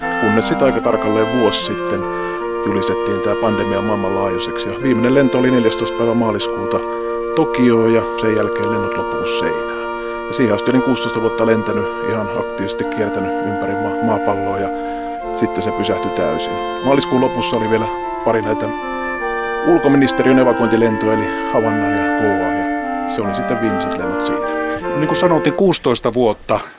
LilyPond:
<<
  \new Staff \with { instrumentName = "flute" } { \time 4/4 \tempo 4 = 75 f''4 e''4 d''2~ | d''2 c''2 | d''1~ | d''1 |
f''1~ | f''4 a''2. | g''2 a''4 f''4~ | f''4 dis''4 d''4 c''4 | }
  \new Staff \with { instrumentName = "oboe" } { \time 4/4 a'8 ais'8 c''4. a'8 ais'4~ | ais'2 c''2 | ais'1~ | ais'1~ |
ais'2. c''4~ | c''2. d''4~ | d''4 c''8 ais'8 a'2~ | a'4 g'4 f'8 g'8 a'4 | }
  \new Staff \with { instrumentName = "clarinet" } { \time 4/4 c'2 f'2~ | f'1~ | f'1~ | f'1 |
d'2. f'4~ | f'1~ | f'4 e'2 d'4~ | d'8 c'8 ais8 c'8 d'8 dis'8 f'4 | }
  \new Staff \with { instrumentName = "bassoon" } { \time 4/4 f8 g8 a4 f4 ais4~ | ais2 a2 | ais1~ | ais1~ |
ais2. a4~ | a4 f4 f'8 e'8 d'8 c'8 | ais4 c'4 cis'4 d'4~ | d'4 g8 a8 ais4 f4 | }
>>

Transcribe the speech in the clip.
kunnes sitten aika tarkalleen vuosi sitten julistettiin tämä pandemia maailmanlaajuiseksi ja viimeinen lento oli 14. päivä maaliskuuta Tokioon ja sen jälkeen lennot loppu seinään. Ja siihen asti olin 16 vuotta lentänyt, ihan aktiivisesti kiertänyt ympäri ma- maapalloa ja sitten se pysähtyi täysin. Maaliskuun lopussa oli vielä pari näitä ulkoministeriön evakuointilentoja, eli Havannan ja Goaan, ja se oli sitten viimeiset lennot siinä. No niin kuin sanottiin, 16 vuotta